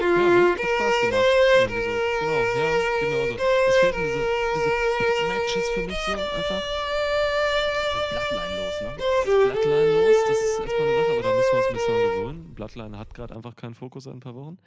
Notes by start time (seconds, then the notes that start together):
0.00 F4
0.57 A#4
1.11 C5
1.68 A#4
3.38 C5
3.92 A#4
5.89 D#5
6.17 D5
8.98 C5
9.25 G4
9.53 A4
10.65 A#4
11.22 C5
11.73 A#4